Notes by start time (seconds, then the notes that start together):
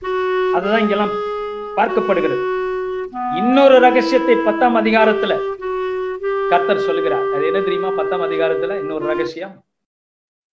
0.02 F#4
0.59 G#4
1.85 F#4
3.10 B3
3.73 E4
4.95 G4
5.58 F#4
6.19 G4
8.98 F4